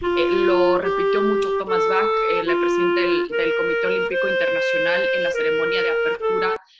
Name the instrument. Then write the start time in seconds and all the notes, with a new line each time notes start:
clarinet
0.01 F4
0.81 G4
1.67 A4
2.45 F4
3.29 A#4
4.11 C5
5.34 A#4
6.20 A4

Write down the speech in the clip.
Eh, lo repitió mucho Thomas Bach, el presidente del, Comité Olímpico Internacional, en la ceremonia de apertura,